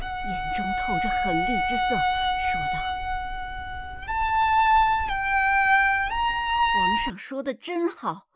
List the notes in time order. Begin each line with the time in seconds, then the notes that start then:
0.00 F#5
4.07 A5
5.08 G5
6.10 A#5